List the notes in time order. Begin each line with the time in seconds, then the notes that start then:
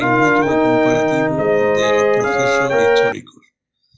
0.00 D#4 F4 A#4 F5
0.22 D4
0.41 D#4 G5
0.90 D#3
1.36 G#3 C5 D#5
1.81 G#4
2.22 C#4 C#5 F5
2.69 A#3 A#4 G5